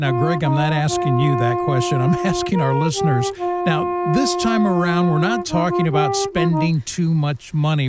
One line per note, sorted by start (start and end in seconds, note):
0.00 0.39 F4
0.39 0.81 D#4
0.84 2.51 F4
2.51 2.91 A#4
2.91 3.33 G4
3.34 5.44 F4
5.46 5.66 D#4
5.66 5.87 F4
5.88 6.30 G4
6.30 6.49 F4
6.49 6.70 D#4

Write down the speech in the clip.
Now, Greg, I'm not asking you that question. I'm asking our listeners. Now, this time around, we're not talking about spending too much money.